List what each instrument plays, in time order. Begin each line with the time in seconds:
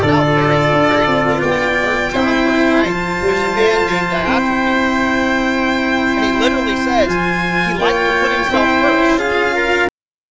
0.00 tuba D3, cello F4, trumpet A4, violin D5
0.72 tuba D4
1.06 tuba C4
1.40 tuba B3, trumpet D5, violin G5
2.12 tuba C4, cello E4, trumpet C5
2.84 tuba F3, cello F4, violin A5
3.21 tuba G3
3.55 tuba A3
3.88 tuba F3
4.24 tuba C4, cello E4, violin G5
7.06 tuba F3, cello F4, violin G#5
7.78 tuba A#3, trumpet C#5, violin G5
8.49 tuba C4, cello E4, trumpet C5
8.84 tuba C#4
9.17 cello F4, trumpet G#4, violin F5
9.54 trumpet A#4